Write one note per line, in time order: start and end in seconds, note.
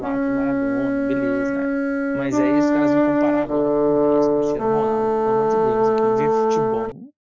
0.00 2.30 C#4
2.30 3.46 D4
3.47 4.57 D3
4.57 6.88 A3